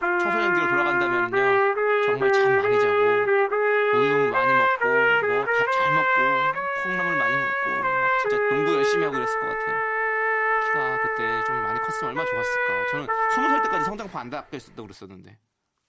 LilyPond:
\new Staff \with { instrumentName = "trumpet" } { \time 4/4 \tempo 4 = 138 f'2. g'4 | gis'4 g'4 gis'4. g'8 | gis'2 c''4 ais'4 | gis'8 ais'8 c''2 cis''4~ |
cis''2 c''4 gis'4~ | gis'4 a'2.~ | a'1 | b'2 a'2 | }